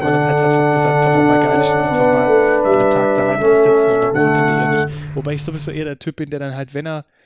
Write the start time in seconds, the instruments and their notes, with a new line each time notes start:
0.00 tuba D3, trombone D4, horn A4, trumpet F#5
1.14 tuba D4
1.53 tuba C#4
1.87 tuba B3, horn B4
2.26 tuba A3
2.64 tuba G3, trumpet E5
3.38 tuba A3, trombone C#4, horn A4
4.12 tuba D3, trombone A3, trumpet F#5